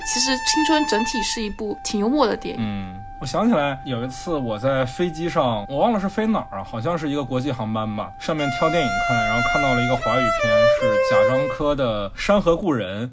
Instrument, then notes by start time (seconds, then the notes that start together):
violin
0.00 A5
1.59 G5
8.38 F5
10.01 E5
10.39 D5
10.79 C5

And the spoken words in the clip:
其实青春整体是一部挺幽默的电影。嗯。我想起来有一次我在飞机上，我忘了是飞哪儿啊，好像是一个国际航班吧。上面挑电影看，然后看到了一个华语片，是贾樟柯的《山河故人》。